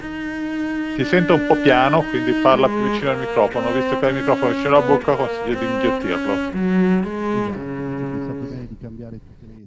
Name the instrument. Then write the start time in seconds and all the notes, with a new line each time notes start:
cello
0.00 D#4
1.00 D4
1.99 D#4
2.51 G#3
3.01 A#3
3.53 C4
4.04 C#4
4.75 B3
5.02 A#3
5.53 C4
6.02 C#4
6.53 F#3
7.03 G#3
7.55 C#3